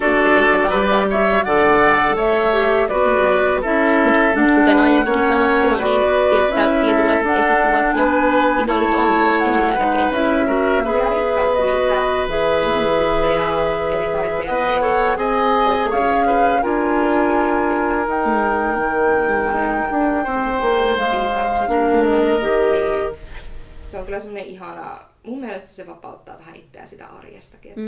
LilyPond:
<<
  \new Staff \with { instrumentName = "flute" } { \time 4/4 \tempo 4 = 83 d''4. e''8 fis''4 e''4 | d''4 e''4 fis''2 | d''4 e''4 fis''4 gis''4 | a''4 fis''4 e''2 |
dis''4 e''2. | fis''4 gis''4 f''4 gis''4~ | gis''4 g''2.~ | g''4 f''4. dis''4. | }
  \new Staff \with { instrumentName = "oboe" } { \time 4/4 a'4 b'8 cis''8 d''4 cis''4 | b'4 a'4. b'8 cis''4 | b'4. a'4. b'4 | cis''4. b'4 ais'8 b'4~ |
b'1 | dis''8 cis''8 dis''4 cis''8 b'8 ais'4~ | ais'1 | c''2 ais'2 | }
  \new Staff \with { instrumentName = "clarinet" } { \time 4/4 fis'4 g'4 a'4. g'8 | fis'4 e'4 d'4 cis'4 | fis'4 e'4 d'2 | e'4. dis'8 e'8 fis'8 gis'4 |
fis'4 gis'2. | b'8 a'8 gis'2 f'4~ | f'4 dis'2.~ | dis'2 d'4 g'4 | }
  \new Staff \with { instrumentName = "bassoon" } { \time 4/4 d'4 g4 d4 a4 | b4 cis'4 d'4 ais4 | b4 cis'4 d'4 b4 | a4. gis8 cis'4 b4~ |
b4 e2. | b4 c'4 cis'4 d'4~ | d'4 dis'4 dis4 dis'8 d'8 | c'8 ais8 gis4 ais4 dis4 | }
>>